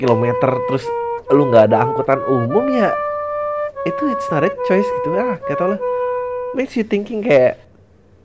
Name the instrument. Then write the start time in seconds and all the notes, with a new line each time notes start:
saxophone
0.00 B4
0.80 A#4
1.26 B4
1.65 A4
2.07 C#5
2.47 D5
3.73 C#5
4.55 B4
5.38 C#5
5.77 B4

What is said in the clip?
km terus lu nggak ada angkutan umum ya itu it's not a choice gitu. Ah gak tau lah. Makes you thinking kayak